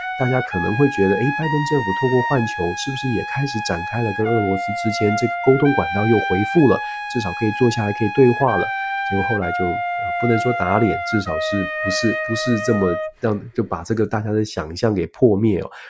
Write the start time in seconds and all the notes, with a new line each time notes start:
0.00 F#5
0.50 G#5
1.42 A#5
2.36 G#5
4.24 F5
5.64 G5
6.58 G#5
8.47 G5
9.41 F5
11.25 D#5